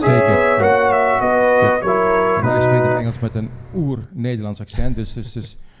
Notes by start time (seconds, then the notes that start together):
0.00 C#4 G#4 C#5 E5
0.30 B3
0.59 A#3 F#4 F#5
0.92 E5
1.20 B3 B4 D#5
1.81 F#3 E4 A#4 C#5
2.42 B2 D#4 F#4 B4